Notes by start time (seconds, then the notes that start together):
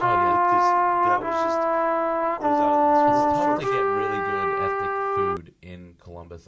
0.00 F4
1.21 E4
2.41 D4
3.61 G4